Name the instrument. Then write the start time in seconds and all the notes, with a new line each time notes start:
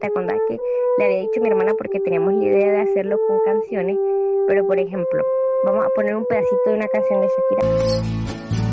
horn
0.00 G#4
0.23 A4
0.57 B4
1.20 A4
1.86 G4
3.04 A4
3.67 G4
4.92 C5
6.17 B4
6.79 C5